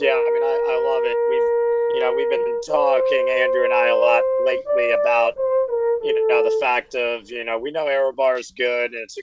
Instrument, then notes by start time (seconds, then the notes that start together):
horn
0.00 A#4
2.68 C5
4.65 D5
5.36 C5
5.68 A#4
6.01 A4